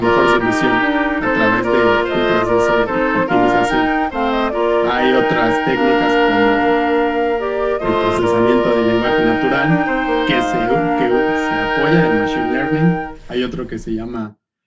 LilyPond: <<
  \new Staff \with { instrumentName = "flute" } { \time 4/4 \tempo 4 = 146 d''4 ais'2 c''4 | d''4 dis''4 d''4 c''4 | f''4 g''4 f''8 dis''8 d''4 | g''2 f''2~ |
f''2 d''4 dis''4 | d''2 g''2~ | g''4 f''2 g''4~ | g''1 | }
  \new Staff \with { instrumentName = "oboe" } { \time 4/4 ais'4 g'2 a'4 | ais'4 c''4 ais'4 a'4 | ais'2 c''4 ais'4~ | ais'1~ |
ais'2. c''4 | ais'1 | c''2 ais'2~ | ais'1 | }
  \new Staff \with { instrumentName = "clarinet" } { \time 4/4 f'4 dis'2. | f'2. dis'4 | f'4 dis'4 c'4 f'4 | dis'2 d'2~ |
d'2 g'4 f'4~ | f'2 dis'2~ | dis'2 d'4 dis'4~ | dis'1 | }
  \new Staff \with { instrumentName = "bassoon" } { \time 4/4 ais4 dis'4 d'4 c'4 | ais4 a4 ais4 c'4 | d'4 dis'4 a4 ais4 | dis2 ais2~ |
ais2. a4 | ais4 ais,4 dis4 dis'8 d'8 | c'8 ais8 gis4 ais4 dis4~ | dis1 | }
>>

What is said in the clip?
mejor solución a través de un proceso de optimización. Hay otras técnicas como el procesamiento del lenguaje natural, que se, que se apoya en Machine Learning. Hay otro que se llama